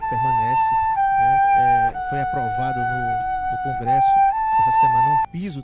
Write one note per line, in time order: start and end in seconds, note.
0.00 0.95 A5
0.95 1.90 G5
1.92 3.83 F#5
3.84 4.30 G5
4.30 5.25 A5